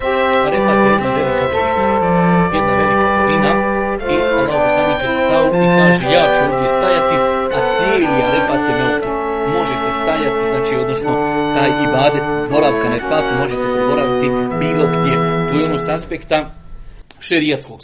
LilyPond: <<
  \new Staff \with { instrumentName = "oboe" } { \time 4/4 \tempo 4 = 120 e''4 d''4 e''2 | d''1 | f''4 g''2 a''4 | g''4 e''2 fis''4 |
g''4 fis''4 e''2~ | e''2 fis''2~ | fis''4 cis''4 fis''4 dis''4~ | dis''4 e''2. | }
  \new Staff \with { instrumentName = "horn" } { \time 4/4 c''4 b'4 c''2~ | c''4 b'2. | c''4 d''4 c''2 | d''4 c''2. |
b'4 a'2.~ | a'1~ | a'2 fis'2~ | fis'4 gis'2. | }
  \new Staff \with { instrumentName = "saxophone" } { \time 4/4 g'2. a'4~ | a'4 g'2. | f'8 e'8 d'4 e'4 f'4 | g'2. a'4 |
d'2 cis'2~ | cis'2 d'2~ | d'4 e'4 cis'4 b4~ | b1 | }
  \new Staff \with { instrumentName = "cello" } { \time 4/4 c'4 g4 c'8 b8 a8 g8 | f4 g2. | a4 b4 c'4 f4 | b4 c'2 b8 a8 |
b8 cis'8 d'4 a2~ | a2 d2~ | d4 a4 ais4 b4 | b,4 e2. | }
>>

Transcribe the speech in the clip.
A refat je jedna velika dolina. Jedna velika dolina i Allah poslanik je stao i kaže ja ću ovdje stajati, a cijeli arefat je meukif. Može se stajati, znači odnosno taj ibadet, boravka na arefatu može se proboraviti bilo gdje. Tu je ono s aspekta šerijatskog.